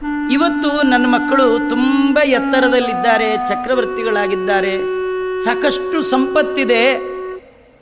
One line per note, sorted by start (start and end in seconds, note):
0.01 2.30 D4
2.30 2.76 C#4
2.77 3.69 B3
3.72 7.39 F#4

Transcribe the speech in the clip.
ಇವತ್ತು ನನ್ನ ಮಕ್ಕಳು ತುಂಬ ಎತ್ತರದಲ್ಲಿದ್ದಾರೆ, ಚಕ್ರವರ್ತಿಗಳಾಗಿದ್ದಾರೆ. ಸಾಕಷ್ಟು ಸಂಪತ್ತಿದೆ.